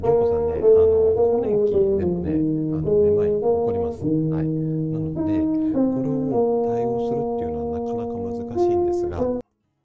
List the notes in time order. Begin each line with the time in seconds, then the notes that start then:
0.02 A#3
0.61 A3
1.16 A#3
1.43 G#3
1.72 G3
2.00 F3
2.24 D#3
2.84 G#3
3.42 A#3
4.01 D#3
5.15 D#4
5.74 C4
6.31 A#3
8.55 F4
9.17 B3